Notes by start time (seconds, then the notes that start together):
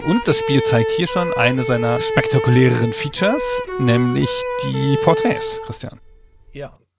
0.00 A#4
0.25 A4
1.05 B4
1.56 A4
3.16 B4
3.67 F#4
4.20 B4
4.72 A4